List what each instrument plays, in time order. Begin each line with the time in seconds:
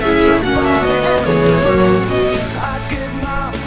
0.00 cello C#4, viola E4, violin G#4 E5
0.42 cello A#3, viola C#4, violin F#4 F#5
0.63 violin E5
0.80 viola B3, cello B3, violin D#5
1.24 cello E3, violin G#4 C#5
1.64 cello F#3, viola A#3, violin F#4
2.03 cello B2, viola F#3, violin D#5